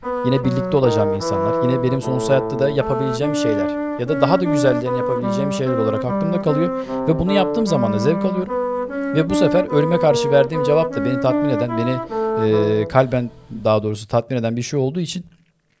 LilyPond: \new Staff \with { instrumentName = "bassoon" } { \time 4/4 \tempo 4 = 149 b4 fis4 dis4 e4~ | e4 a,2 a4 | d'2 cis'4 d'4 | b4 g4 c'4 g4 |
c'4 c4 d4 g4~ | g4 b4 cis'4 d'4 | b4 ais4 b4 cis'4 | d'4 e'4 a4 e4 | }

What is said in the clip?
yine birlikte olacağım insanlar. Yine benim sonsuz hayatta da yapabileceğim şeyler ya da daha da güzellerini yapabileceğim şeyler olarak aklımda kalıyor ve bunu yaptığım zaman da zevk alıyorum. Ve bu sefer ölüme karşı verdiğim cevap da beni tatmin eden, beni e, kalben daha doğrusu tatmin eden bir şey olduğu için